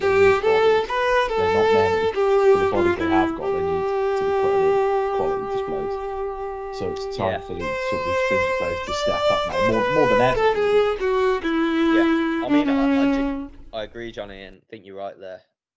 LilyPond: \new Staff \with { instrumentName = "violin" } { \time 4/4 \tempo 4 = 142 g'4 a'4 b'4 a'4~ | a'4 g'4. f'8 e'4 | g'1~ | g'1~ |
g'2 c''2~ | c''4 d''4. c''8 b'4~ | b'8 a'8 gis'4 fis'4 e'4~ | e'4. d'8 cis'2 | }